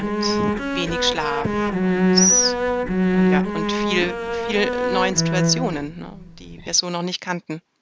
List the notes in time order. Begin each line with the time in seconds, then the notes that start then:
0.00 G#3
0.57 C#4
0.89 B3
1.16 A#3
1.45 G#3
1.72 F#3
2.29 B3
2.88 F#3
3.44 G#3
4.03 A#3
4.54 B3
5.15 E3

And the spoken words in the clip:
mit wenig Schlaf und ja. und ja und viel viel neuen Situationen, ne, die wir so noch nicht kannten.